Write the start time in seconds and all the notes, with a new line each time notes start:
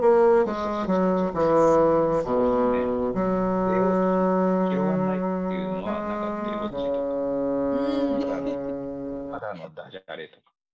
0.00 A#3
0.45 G#3
0.86 F#3
1.33 E3
2.23 B2
3.14 F#3
5.85 G#3
6.70 C#3